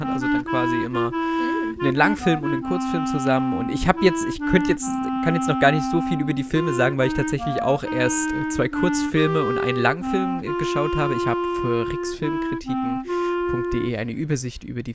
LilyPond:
\new Staff \with { instrumentName = "clarinet" } { \time 4/4 \tempo 4 = 138 c'8 d'8 e'4 f'8 e'4. | f'8 d'8 b8 e'8 c'2~ | c'4 e'4 d'4 c'4~ | c'2. f'4 |
dis'4 ais4 dis'2 | d'4 g'2 c'4 | f'1 | e'4 c'4 f'2 | }